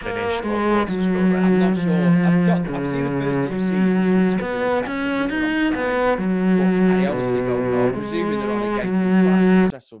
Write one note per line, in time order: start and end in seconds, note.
0.01 0.43 A#3
0.43 0.87 G#3
0.88 1.76 F#3
1.76 2.64 F3
2.68 3.50 C#3
3.50 4.38 F#3
4.40 4.84 B3
4.86 5.29 C#4
5.29 5.74 D#4
5.74 6.18 B3
6.18 7.06 F#3
7.09 7.93 B2
7.93 8.82 G#3
8.82 9.70 F#3